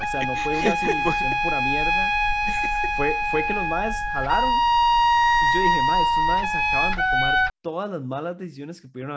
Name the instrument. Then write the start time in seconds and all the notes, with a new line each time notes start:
oboe
0.00 G#5
4.29 A#5
6.42 G#5
6.97 F#5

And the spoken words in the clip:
O sea, no fue una civilización pura mierda. Fue, fue que los maes jalaron y yo dije, ma, estos maes acaban de tomar todas las malas decisiones que pudieron